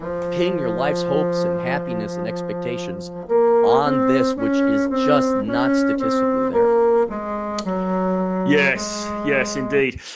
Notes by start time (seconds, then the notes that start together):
0.00 F3
3.27 A#3
3.82 C4
4.36 C#4
4.89 C4
5.46 C#4
5.98 C4
6.52 A#3
7.09 G#3
7.64 F#3
8.73 G#3